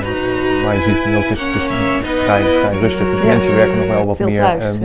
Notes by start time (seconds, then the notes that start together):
0.00 D#4 F#4 B4 A#5
0.68 E4 G#5
1.33 A#3 C#4 C#5 F#5
1.69 E5
2.02 B3 D#4 B4 D#5
2.34 E4
2.68 F#3 F#4 A#4 C#5